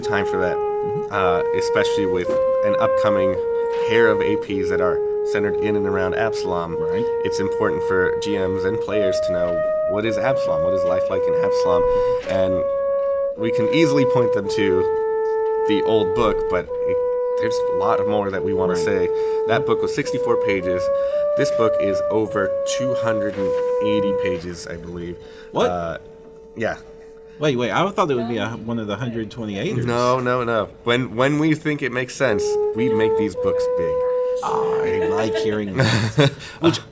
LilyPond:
\new Staff \with { instrumentName = "horn" } { \time 4/4 \tempo 4 = 54 gis'4 ais'4 c''4 ais'4 | gis'2 ais'2 | dis''4 cis''4 b'4 cis''4 | b'4 a'2 b'4~ |
b'8 a'4. b'8 cis''8 d''4 | cis''4 b'4 a'2~ | a'1~ | a'4 gis'8 a'8 b'4 a'4 | }